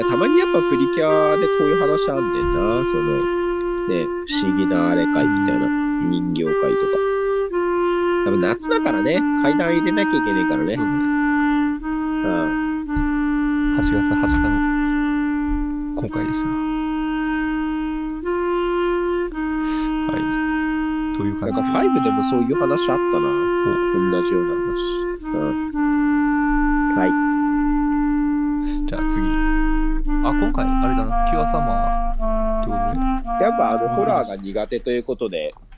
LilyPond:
\new Staff \with { instrumentName = "clarinet" } { \time 4/4 \tempo 4 = 56 f'4 g'4 f'2 | d'2 g'4 f'4 | dis'8 d'8 dis'4 d'4 dis'4 | d'2. dis'4~ |
dis'4 f'4 dis'2 | c'4 f'2~ f'8 dis'8 | d'2. dis'4 | d'8 c'8 ais4 a8 ais16 c'16 ais4 | }